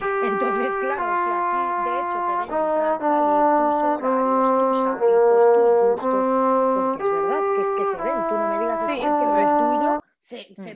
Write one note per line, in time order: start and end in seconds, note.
0.00 0.97 G4
0.97 2.47 F4
2.50 3.00 D#4
3.00 4.00 D4
4.00 4.97 C4
4.97 5.97 A#3
6.00 6.99 C4
6.99 7.98 G4
7.98 8.98 E4
9.01 10.00 D4